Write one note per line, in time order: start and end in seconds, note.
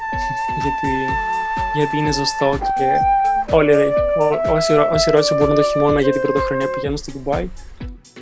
0.00 2.57 A5
2.59 3.45 G5
3.47 4.31 D5
4.31 5.15 E5
5.15 6.01 D5
6.02 6.88 C5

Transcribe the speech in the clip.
γιατί, γιατί είναι ζωστό και όλοι όσοι, όσοι Ρώσοι μπορούν το χειμώνα για την πρωτοχρονιά πηγαίνουν στο Ντουμπάι.